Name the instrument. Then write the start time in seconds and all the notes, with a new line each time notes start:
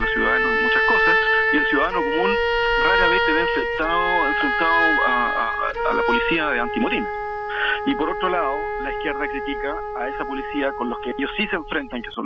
oboe
0.00 A4
1.90 A#4
3.83 G#4
5.74 A#4
6.38 G#4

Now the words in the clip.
los ciudadanos en muchas cosas, y el ciudadano común rara vez se ve enfrentado, enfrentado a, a la policía de antimotines. Y por otro lado, la izquierda critica a esa policía con los que ellos sí se enfrentan, que son